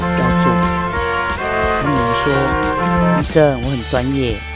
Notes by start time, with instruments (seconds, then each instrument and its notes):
0.00 cello F3, trombone F4, trumpet A4, flute C5
0.91 cello A#3, trumpet A#4, flute C#5
1.37 cello A3, trombone F#4, trumpet C5, flute D#5
1.83 cello A#3, trombone F4, trumpet A#4, flute C#5
2.30 cello D#3, trombone F#4, flute C5
2.77 cello F3, trombone F4, trumpet A4
3.00 trombone D#4